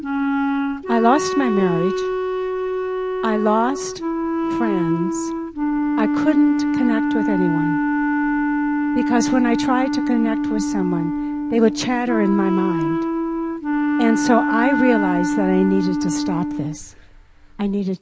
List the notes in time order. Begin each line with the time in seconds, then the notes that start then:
0.00 C#4
0.83 F#4
3.97 E4
5.53 D4
12.04 E4
13.60 D4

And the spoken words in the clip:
I lost my marriage. I lost friends. I couldn't connect with anyone. Because when I tried to connect with someone, they would chatter in my mind. And so I realized that I needed to stop this. I needed